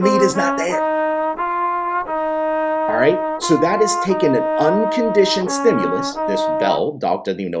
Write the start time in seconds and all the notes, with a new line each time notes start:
0.01 C4
0.33 C#4
0.71 D#4
1.37 F4
2.06 D#4
3.41 F4
4.08 D#4
5.47 C#4
6.14 D#4